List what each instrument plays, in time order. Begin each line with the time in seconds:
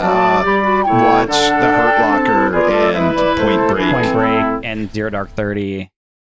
0.00 bassoon F#3, clarinet F#4, oboe D5, flute A5
0.42 bassoon G3, clarinet G4, flute B5
0.63 clarinet F#4
0.83 bassoon A3, clarinet E4, oboe C#5, flute G5
1.26 bassoon D3, clarinet D4, oboe A4, flute F#5
1.70 bassoon D4
1.86 flute G5
2.09 bassoon C4, flute A5
2.30 clarinet E4
2.51 bassoon B3, clarinet F4, oboe G#4, flute D5
2.71 bassoon A3, oboe A4
2.93 bassoon G#3, clarinet E4, oboe B4, flute E5
3.13 bassoon E3, flute D5
3.37 bassoon A3, flute C5
3.56 oboe A4
3.74 bassoon E3, clarinet D4, oboe G#4, flute B4
3.97 clarinet C4, flute A4
4.19 bassoon A2, oboe E4